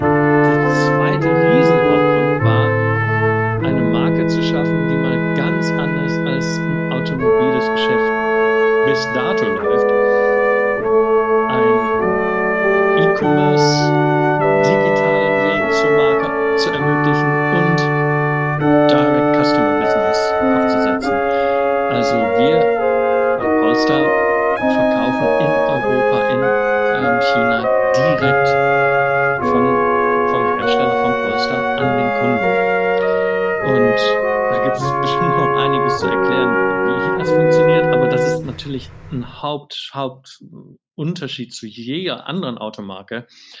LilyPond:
<<
  \new Staff \with { instrumentName = "trumpet" } { \time 4/4 \tempo 4 = 50 a'4 gis'4 a'4 b'4~ | b'2 cis''2 | d''4 cis''4 d''4 fis''4 | e''4. d''2 fis''8~ |
fis''4. f''2 dis''8~ | dis''8 gis''4. fis''8 f''8 dis''8 f''8~ | f''8 cis''4 fis''4 f''4 dis''8~ | dis''4 cis''4 ais'4 b'4 | }
  \new Staff \with { instrumentName = "horn" } { \time 4/4 f'4 e'2.~ | e'1~ | e'2 fis'8 g'8 a'8 fis'8 | b'4 a'2~ a'8 d''8~ |
d''8 dis''4 cis''4. c''8 ais'8~ | ais'8 dis''8 cis''8 c''4 cis''8 c''8 cis''8~ | cis''8 gis'4 cis''2~ cis''8 | c''4 gis'4 fis'2 | }
  \new Staff \with { instrumentName = "trombone" } { \time 4/4 d'8 c'8 b4 c'8 a8 gis4~ | gis2 a2 | b4 a2 d'4~ | d'4 cis'4 fis'4. a'8~ |
a'4. gis'4 ais'8 gis'8 fis'8 | f'8 dis'4 gis'4. fis'8 gis'8~ | gis'8 f'4 fis'4 gis'8 ais'4 | gis'8 fis'8 f'4 cis'4 b4 | }
  \new Staff \with { instrumentName = "tuba" } { \time 4/4 d4 e8 d8 a,4 e4~ | e2 a2 | gis4 a4 fis4 d4 | g4 a4 d4. d'8~ |
d'8 cis'8 c'8 cis'4 ais4 dis'8 | cis'8 c'8 ais8 gis4 cis'4 cis8~ | cis8 b4 ais4 gis8 fis4 | gis4 cis4 fis4 dis4 | }
>>